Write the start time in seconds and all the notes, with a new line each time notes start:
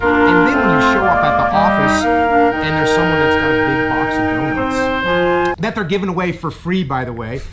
0.00 A#3 D4 F4 A#4
0.50 A3 C4 C5
0.99 G#3 A#3 D5
1.50 G3 G4 D#5
1.77 D#4
2.00 A#3 A#4 F5
2.28 D4
2.50 D#3 D#4 G5
4.03 D#4
4.55 C4 C5
5.03 F3 F4 G#5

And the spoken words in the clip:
And then when you show up at the office and there's someone that's got a big box of donuts that they're giving away for free, by the way.